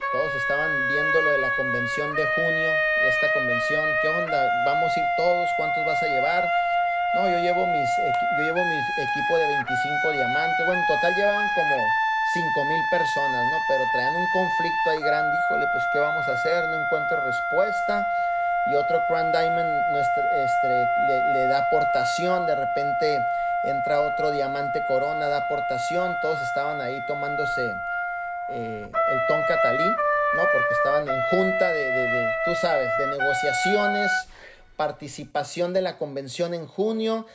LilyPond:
\new Staff \with { instrumentName = "trumpet" } { \time 4/4 \tempo 4 = 56 cis''2 dis''2 | f''1 | gis''4 fis''4 gis''4 a''4~ | a''2 f''2~ |
f''1~ | f''1~ | f''2. e''4 | d''4 e''2 fis''4 | }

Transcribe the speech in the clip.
Todos estaban viendo lo de la convención de junio, esta convención, ¿qué onda? ¿Vamos a ir todos? ¿Cuántos vas a llevar? No, yo llevo mis, yo llevo mi equipo de 25 diamantes. Bueno, en total llevaban como 5 mil personas, ¿no? Pero traían un conflicto ahí grande. Híjole, pues, ¿qué vamos a hacer? No encuentro respuesta. Y otro Crown Diamond este, le, da aportación. De repente entra otro diamante corona, da aportación. Todos estaban ahí tomándose eh, el ton catalí, ¿no? Porque estaban en junta de, de, tú sabes, de negociaciones participación de la convención en junio.